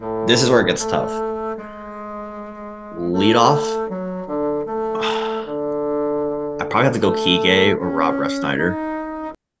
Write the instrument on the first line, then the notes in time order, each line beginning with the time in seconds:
bassoon
0.00 A2
0.78 A3
1.57 G#3
3.12 A3
3.89 F#3
4.26 D3
4.65 A3
5.45 D3
7.00 A3
7.77 C#4
8.56 D#4